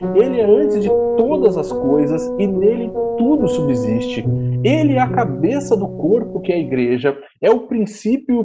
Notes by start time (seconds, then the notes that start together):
0.01 F#3
0.41 G#3
0.86 A#3
1.29 F#3
1.69 B3
2.55 F#3
2.94 A#3
3.38 B3
4.24 B2
5.07 F#3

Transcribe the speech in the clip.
Ele é antes de todas as coisas e nele tudo subsiste. Ele é a cabeça do corpo que é a igreja, é o princípio e o